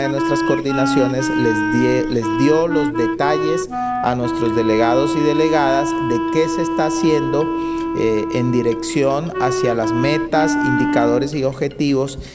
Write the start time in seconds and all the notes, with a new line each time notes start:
0.00 D#4
0.13 E4
0.64 C#4
1.14 D#4
2.18 E4
2.66 D4
2.91 E4
3.17 F#4
3.66 B3
4.20 E4
9.31 F#4
9.78 E4
10.30 D4